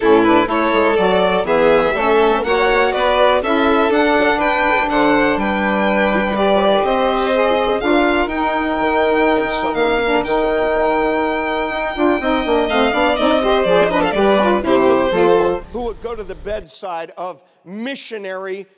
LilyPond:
<<
  \new Staff \with { instrumentName = "violin" } { \time 4/4 \tempo 4 = 123 a'8 b'8 cis''4 d''4 e''4~ | e''4 fis''4 d''4 e''4 | fis''4 g''4 fis''4 g''4~ | g''4 d''4 dis''2 |
f''4 g''2. | f''4 g''2.~ | g''2 f''4 dis''4 | d''8 dis''16 f''16 d''4 c''2 | }
  \new Staff \with { instrumentName = "violin" } { \time 4/4 e'4 a'2 gis'4 | a'4 cis''4 b'4 a'4~ | a'4 b'4 c''4 b'4~ | b'2 c''2 |
ais'1~ | ais'1~ | ais'4 dis''4. d''4 c''8~ | c''8 b'16 a'16 b'4 g'4 a'4 | }
  \new Staff \with { instrumentName = "saxophone" } { \time 4/4 cis'8 d'8 e'4 fis'4 b4 | cis'4 fis'2 e'4 | d'1~ | d'4 g'2 gis'4 |
f'4 dis'2.~ | dis'8 d'8 dis'2.~ | dis'8 f'8 dis'8 d'8 c'8 d'8 dis'8 g'8 | gis'8 d'8 g'8 f'8 e'4 f'4 | }
  \new Staff \with { instrumentName = "bassoon" } { \time 4/4 a,4 a8 gis8 fis4 e4 | a4 ais4 b4 cis'4 | d'2 d4 g4~ | g2 c'2 |
d'4 dis'4 dis2 | ais4 dis2. | dis'8 d'8 c'8 ais8 a8 b8 c'4 | f4 g4 c4 f4 | }
>>